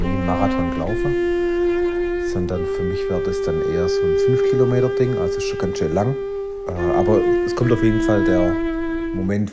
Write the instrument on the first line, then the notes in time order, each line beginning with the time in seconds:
viola
0.02 C4
0.87 F4
2.52 G4
6.76 F4
7.61 E4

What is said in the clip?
nie einen Marathon gelaufen, sondern für mich wäre das dann eher so ein 5-Kilometer-Ding, also ist schon ganz schön lang. Äh, aber es kommt auf jeden Fall der Moment,